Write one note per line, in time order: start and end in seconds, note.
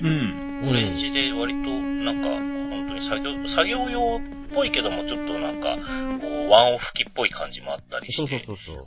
0.00 4.48 C#4
4.49 5.85 D4
5.85 6.20 C4
6.20 6.55 D4